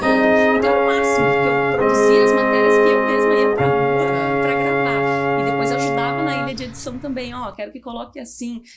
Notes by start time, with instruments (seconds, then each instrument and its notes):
0.00 tuba C4, trombone D#4, horn G#4, trumpet D#5
0.60 trombone C#4, tuba C#4, trumpet F5
1.18 tuba C#3
1.79 tuba G#3, trombone C4, trumpet D#5
3.57 tuba C#3, trombone C#4, trumpet F5